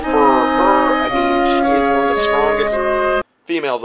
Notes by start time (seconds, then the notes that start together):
0.00 C4 D#4 D#5 G#5
1.07 C#4 F4 F5
1.62 G#4 C#5
2.15 G#3 D#5
2.71 F#4 C5